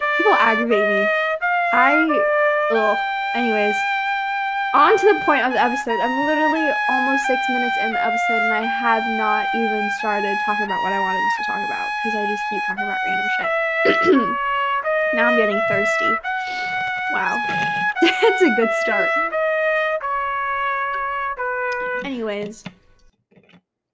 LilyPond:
\new Staff \with { instrumentName = "trumpet" } { \time 4/4 \tempo 4 = 87 d''4 dis''4 f''4 d''4 | g''1 | gis''8 ais''4 gis''4 g''4 f''8~ | f''8 g''2 gis''4 ais''8~ |
ais''8 gis''2 fis''4 e''8~ | e''8 cis''4 dis''4 e''4 fis''8~ | fis''4 gis''4 fis''4 e''4 | dis''4 cis''2 b'4 | }